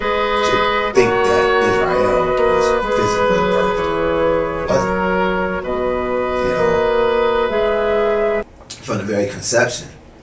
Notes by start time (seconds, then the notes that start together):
0.00 G#3 G#4 B4 D#5
0.92 A#3 F#4 C#5 F#5
1.87 B3 B4 D#5
2.36 A#3
2.79 G#3 G#4 B4
3.27 F#3
3.76 E3 C#5
4.68 F#3 F#4 A#4
5.63 B2 B4 D#5
6.57 A#3
7.48 G#3 G#4 E5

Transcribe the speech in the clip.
should think that Israel was physically birthed. It wasn't. You know, from the very conception,